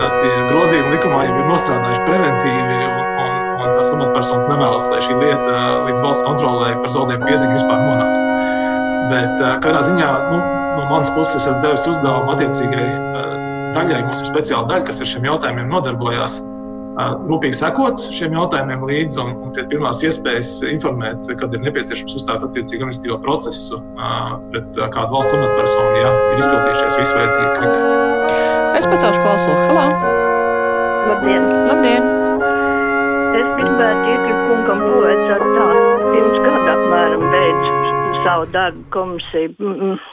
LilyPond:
<<
  \new Staff \with { instrumentName = "trumpet" } { \time 4/4 \tempo 4 = 50 dis''4 cis''2 dis''4~ | dis''2 fis''2 | f''1 | dis''1~ |
dis''1~ | dis''2 f''4 fis''4 | gis''4 fis''2 f''4 | fis''4 dis''8 cis''8 dis''4 cis''4 | }
  \new Staff \with { instrumentName = "horn" } { \time 4/4 b'4 ais'2 b'4~ | b'2 gis'2~ | gis'1~ | gis'1~ |
gis'1~ | gis'4 c''4 cis''2 | c''4 cis''4 gis'2 | ais'4 gis'2. | }
  \new Staff \with { instrumentName = "trombone" } { \time 4/4 fis'1~ | fis'2 dis'2 | cis'1 | c'1~ |
c'1~ | c'4 gis'2 cis'8 dis'8 | f'2 dis'4 cis'4~ | cis'4. c'16 ais16 c'4 f'4 | }
  \new Staff \with { instrumentName = "tuba" } { \time 4/4 b4 fis2 b4~ | b2 c'2 | cis'2 cis2 | gis1~ |
gis1~ | gis2 cis'4 ais4 | f4 ais4 c'4 cis'4 | fis4 gis2 cis4 | }
>>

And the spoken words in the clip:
tie grozījumi likumā jau ir nostrādājuši preventīvi, un, un, un tās amatpersonas nevēlas, lai šī lieta līdz valsts kontrolē par zaudējumu piedziņu vispār nonāktu. Bet katrā ziņā nu, no manas puses es devu uzdevumu attiecīgai daļai. Mums ir speciāla daļa, kas ar šiem jautājumiem nodarbojās rūpīgi sekot šiem jautājumiem līdzi un, un pie pirmās iespējas informēt, kad ir nepieciešams uzstāt attiecīgu administratīvo procesu pret kādu valsts amatpersonu, ja ir izpildījušies visi vajadzīgie kriteriji. Es pacelšu klausuli. Halā! Labdien! Labdien! Es gribētu iekļūt kungam pavaicāt tā. Pirms gada apmēram beidz savu darbu komisiju,